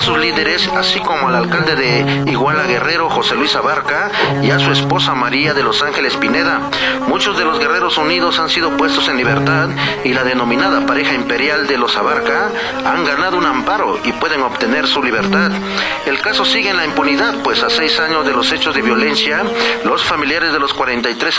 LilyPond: \new Staff \with { instrumentName = "double bass" } { \time 4/4 \tempo 4 = 96 ais8 gis8 fis4 f8 dis8 cis4 | fis4 gis4.~ gis16 cis4~ cis16~ | cis8. gis4 cis'4 c'4 ais16~ | ais8. c'4 cis'4 cis4 gis16~ |
gis16 c'8 cis'4. gis4 ais8.~ | ais16 c'4 d'4 dis'4 c'8.~ | c'16 g4 dis'8. c'4 cis'4 | ais4 c'4 a4 ais4 | }